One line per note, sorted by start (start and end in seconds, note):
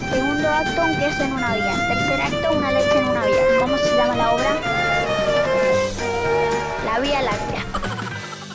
0.00 1.36 G5
1.36 2.28 F5
2.30 3.20 D5
3.20 3.66 C5
3.66 4.12 D5
4.14 4.60 D#5
4.61 5.05 F5
5.05 5.27 D#5
5.27 5.45 D5
5.45 5.90 C5
5.98 6.90 A#4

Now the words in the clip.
Segundo acto, un queso en una vía. Tercer acto, una leche en una vía. ¿Cómo se llama la obra? La Vía Láctea.